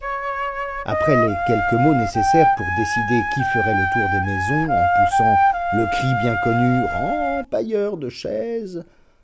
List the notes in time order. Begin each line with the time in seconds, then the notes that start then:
0.01 C#5
0.88 D#5
1.27 F5
2.14 G5
2.56 G#5
3.38 G5
4.23 G#5
4.67 F5
5.10 G5
5.52 F5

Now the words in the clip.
Après les quelques mots nécessaires pour décider qui ferait le tour des maisons en poussant le cri bien connu Rempailleur de chaises